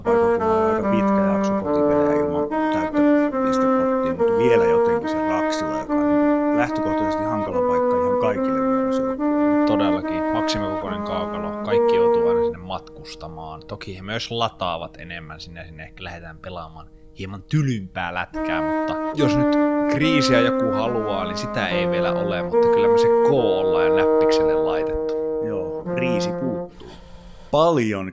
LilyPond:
\new Staff \with { instrumentName = "bassoon" } { \time 4/4 \tempo 4 = 72 ais8 a8 g4 d4 dis'8 d'8 | c'4 ais4 dis'4 d'4 | dis'4 b4 c'4 d'4 | dis'4 gis4 ais4 dis4~ |
dis1~ | dis2 dis'4 d'4 | c'4 gis4 f4 ais4 | dis2. f4 | }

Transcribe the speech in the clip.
paikkakunnalla oli aika pitkä jakso kotipelejä ilman täyttä pistepottia, mutta vielä jotenkin se Raksila, joka on niin kuin lähtökohtaisesti hankala paikka ihan kaikille vierasjoukkueille. Todellakin. Maksimikokoinen kaukalo. Kaikki joutuu aina sinne matkustamaan. Toki he myös lataavat enemmän sinne, sinne ehkä lähdetään pelaamaan hieman tylympää lätkää, mutta jos nyt kriisiä joku haluaa, niin sitä ei vielä ole, mutta kyllä me se K ollaan ja näppikselle laitettu. Joo, riisi puuttuu. Paljon